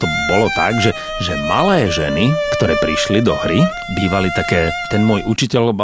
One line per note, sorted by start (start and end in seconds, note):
0.01 0.45 F5
0.45 0.68 G5
0.70 0.91 F5
0.91 1.84 D#5
1.85 3.25 D5
3.25 3.71 D#5
3.71 5.34 F5